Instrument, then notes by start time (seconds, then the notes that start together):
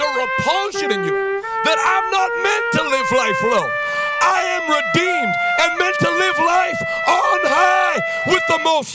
trumpet
0.00 C5
0.74 G4
1.42 A4
2.18 A#4
2.89 C5
3.59 D5
4.35 E5
5.04 F5
5.76 D5
6.52 E5
7.22 D5
7.94 E5